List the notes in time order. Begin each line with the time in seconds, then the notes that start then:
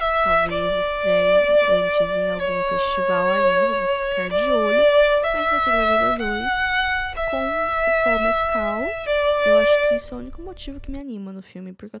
0.00 E5
0.49 D5
2.39 C#5
4.30 D5
5.23 E5
6.19 F#5
7.16 E5
9.06 D5